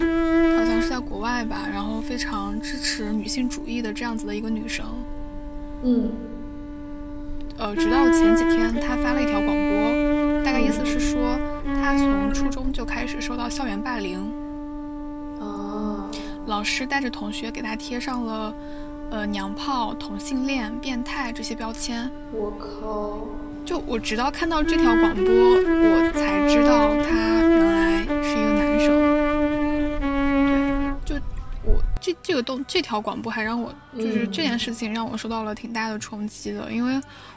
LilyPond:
\new Staff \with { instrumentName = "viola" } { \time 4/4 \tempo 4 = 62 e'4 d'2.~ | d'1 | e'4 d'2. | cis'4 d'2.~ |
d'1~ | d'1~ | d'4. e'8 fis'8 e'8 d'4 | e'4 d'2 cis'4 | }